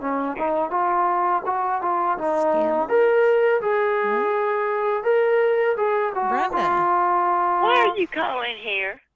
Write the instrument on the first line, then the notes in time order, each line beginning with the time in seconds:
trombone
0.00 C#4
0.38 D#4
0.70 F4
1.45 F#4
1.81 F4
2.18 D#4
2.88 A#4
3.61 G#4
5.03 A#4
5.76 G#4
6.14 F#4
6.52 F4